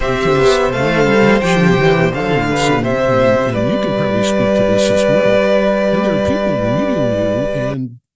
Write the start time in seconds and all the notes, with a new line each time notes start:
0.00 C4 G4 C5 E5
0.37 B3
0.71 A3 A4 F5
1.05 G3
1.41 F3 G4 G5
1.78 E3
2.14 D3 A4 F5
2.47 G4 B4
2.82 C3 C5 E5
3.52 G3 B4 D5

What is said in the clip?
because when you actually have an audience and and and you can probably speak to this as well and there are people reading you and